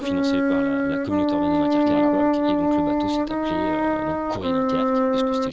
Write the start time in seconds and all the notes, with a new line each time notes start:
0.00 C#4
1.08 D4
3.27 D#4
4.41 C4